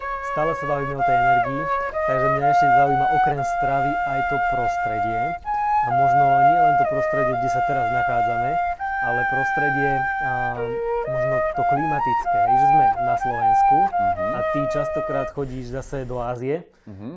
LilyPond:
\new Staff \with { instrumentName = "flute" } { \time 4/4 \tempo 4 = 125 cis''2 f''4 cis''4 | dis''4 f''4 fis''4 f''4~ | f''2.~ f''16 gis''8.~ | gis''16 f''2 dis''4 f''8.~ |
f''2~ f''16 g''4.~ g''16~ | g''2 ais'4 dis''4 | f''8 gis''8 ais''8 f''8 g''4 f''8 g''16 gis''16 | g''4 f''8 dis''2~ dis''8 | }